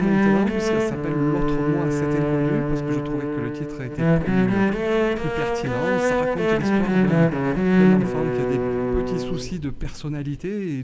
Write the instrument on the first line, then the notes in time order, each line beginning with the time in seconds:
cello
0.00 G3
0.48 A3
0.92 D3
3.97 E3
4.26 F#3
4.49 G3
4.72 A3
5.17 A#3
5.67 B3
6.37 A3
6.61 G3
6.85 F#3
7.08 E3
7.32 C#3
7.55 F#3
8.03 B2